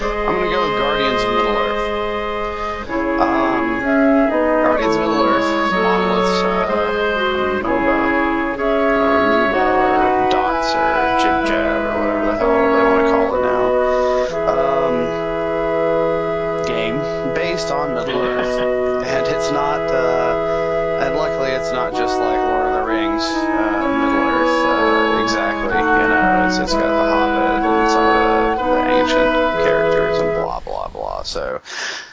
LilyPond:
<<
  \new Staff \with { instrumentName = "flute" } { \time 4/4 \tempo 4 = 63 dis''2. cis''4 | e''8 dis''8 cis''4 dis''2 | cis''4 e''4 fis''4 gis''8 fis''8 | e''2 dis''4 e''4~ |
e''2. dis''4 | e''2. fis''4 | gis''2. fis''4 | e''8 fis''2 e''4. | }
  \new Staff \with { instrumentName = "oboe" } { \time 4/4 c''2. gis'4~ | gis'4 cis''2 c''4 | gis'4 cis''4. b'4.~ | b'4 cis''4 b'2~ |
b'1~ | b'1~ | b'4 cis''2 fis'4 | b'4 cis''4 b'2 | }
  \new Staff \with { instrumentName = "clarinet" } { \time 4/4 gis'2. e'4 | cis'8 dis'8 e'4 a'4 gis'8 fis'8 | e'4 gis'4 fis'4 e'4~ | e'8 dis'8 cis'4 fis'4 gis'4~ |
gis'2. fis'4 | gis'2. fis'4 | e'2. dis'4 | e'2 dis'4 gis'4 | }
  \new Staff \with { instrumentName = "bassoon" } { \time 4/4 gis2. cis4 | cis'8 b8 a8 gis8 fis4 gis4 | cis4 cis'4 dis'4 e'4 | gis4 ais4 b4 e4~ |
e2. b,4 | e2. dis'4 | e'8 dis'8 cis'8 b8 a8 gis8 a8 fis8 | gis4 a4 b4 e4 | }
>>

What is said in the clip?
I'm gonna go with Guardians of Middle Earth. Um, Guardians of Middle Earth, Monolith's uh, MOBA, or MOBA, or Dots, or Jib Jab, or whatever the hell they want to call it now. Um, game based on Middle Earth, and it's not. Uh, and luckily, it's not just like Lord of the Rings, uh, Middle Earth. Uh, exactly, you know, it's it's got the Hobbit and some of the the ancient characters and blah blah blah. So,